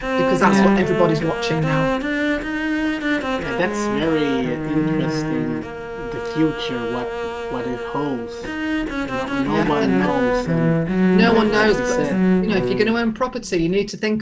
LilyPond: \new Staff \with { instrumentName = "cello" } { \time 4/4 \tempo 4 = 149 c'4 g4 a4 ais4 | c'4 d'4 dis'4. d'8 | c'8 ais8 gis4 ais4 dis4~ | dis2 ais2~ |
ais1~ | ais4 dis'4 cis'8 c'8 cis'8 gis8 | a8 fis8 b4 e4 fis4 | gis8 ais8 b4 fis4 b,4 | }